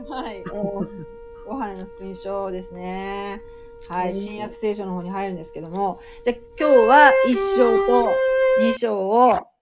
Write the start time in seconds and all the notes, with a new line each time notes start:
0.00 A#4
6.59 C5
7.33 G4
8.05 C5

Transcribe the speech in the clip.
はい。うんヨハネの福音書ですね。はい。うん新約聖書の方に入るんですけども、じゃあ今日は1章と 2章を